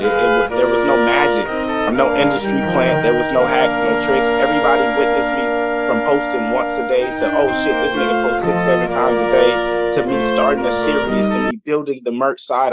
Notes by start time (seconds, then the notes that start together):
0.00 G#3 G#4 B4 F5
0.48 A#3 F4 A#4 D5
1.45 C4 D#4 D#5
1.67 A4
1.93 A#3 D4 A#4 F5
2.19 G#3
2.39 G3 D#4 G5
2.64 F3
2.90 D#3
3.36 A#3 D4 F5
6.98 D#4 G5
7.20 D4
7.46 C4 C5
7.70 A#3
7.91 A3 F4 F5
8.41 F3 A4 D#5
8.84 A#3 A#4 D5
10.07 A3 C5
10.56 A#3 A#4 D5
10.81 A3
11.06 G3 D#4 D#5
11.29 A4